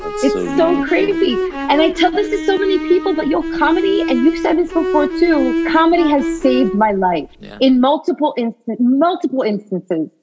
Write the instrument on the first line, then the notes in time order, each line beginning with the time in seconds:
viola
0.00 G#4
0.44 C#4
0.87 D#4
1.11 E4
1.29 F#4
1.51 C#4
1.71 F#4
1.96 E4
2.13 D#4
3.40 E4
4.70 F#4
5.09 E4
5.95 D4
6.18 E4
6.41 F#4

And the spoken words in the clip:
That's It's so so, crazy, and I tell this to so many people. But yo, comedy, and you've said this before too. Comedy has saved my life Yeah. in multiple instan- multiple instances.